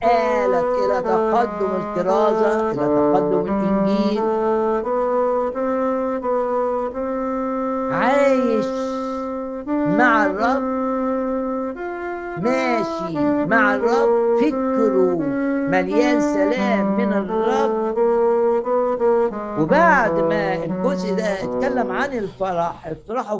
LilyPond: \new Staff \with { instrumentName = "bassoon" } { \time 4/4 \tempo 4 = 87 b4. a8 gis4 a4 | d4 g4 a4 b4 | c'4 b4 c'2~ | c'2 d'4 c'4~ |
c'4 f'4 e'4 d'8 c'8 | ais4 c'4 cis'4 d'4 | g4 a4 ais4 b8 ais8 | gis8 fis8 e4 fis4 b,4 | }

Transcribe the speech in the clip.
آلت إلى تقدم الكرازه إلى تقدم الإنجيل. عايش مع الرب. ماشي مع الرب. فكره مليان سلام من الرب. وبعد ما الجزء ده اتكلم عن الفرح افرحوا